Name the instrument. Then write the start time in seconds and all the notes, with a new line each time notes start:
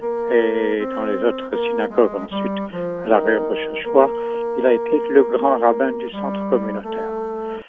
bassoon
0.00 A#3
0.78 C4
1.51 A#3
1.89 G#3
2.30 G3
2.71 F3
3.09 D#3
3.83 A#3
6.12 G3
6.82 A3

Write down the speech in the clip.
et dans les autres synagogues ensuite à la rue Rochechouart, il a été le grand rabbin du centre communautaire.